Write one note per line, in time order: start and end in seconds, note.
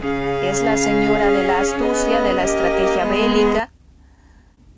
0.00 1.22 C#3
0.00 3.00 C#4
0.00 2.40 G#4
0.00 1.80 F5
1.23 1.79 C#4
1.79 2.39 B3
1.79 3.60 D#5
2.42 3.00 A#3
2.42 3.02 G4
3.00 3.60 G#3
3.00 3.60 B3
3.00 3.60 G#4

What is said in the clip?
es la señora de la astucia, de la estrategia bélica.